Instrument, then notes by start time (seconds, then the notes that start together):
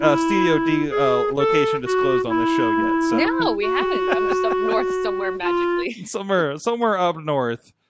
clarinet
0.00 E4
0.88 G#4
1.36 A4
1.83 F#4
2.26 E4
3.59 F#4
5.40 F4